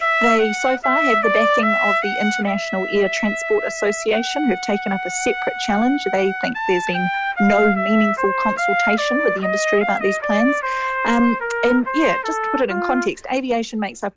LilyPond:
\new Staff \with { instrumentName = "trumpet" } { \time 4/4 \tempo 4 = 147 e''4 fis''4 e''4 d''4 | e''4 fis''4 e''2~ | e''2 fis''2~ | fis''1 |
a''4 g''4 f''4 e''4 | c''4 f''4 d''4 dis''4 | f''8 dis''8 d''4 c''2 | ais'4 c''4 a'4 f'4 | }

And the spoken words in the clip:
They so far have the backing of the International Air Transport Association, who've taken up a separate challenge. They think there's been no meaningful consultation with the industry about these plans. Um, and yeah, just to put it in context, aviation makes up